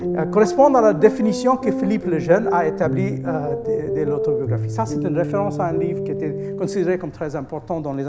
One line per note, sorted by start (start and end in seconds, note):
0.00 0.40 F3
0.40 0.58 F4
0.58 0.75 E4
0.75 0.96 D4
0.98 1.17 C4
1.17 1.58 B3
1.61 2.02 C4
2.02 2.42 F3
2.42 2.82 G3
2.83 3.23 C3
3.23 3.44 C4
3.44 3.63 A#3
3.63 3.83 A3
3.86 4.04 G3
4.04 4.44 A3
4.44 4.85 A2
4.86 5.68 D3
5.69 6.92 G3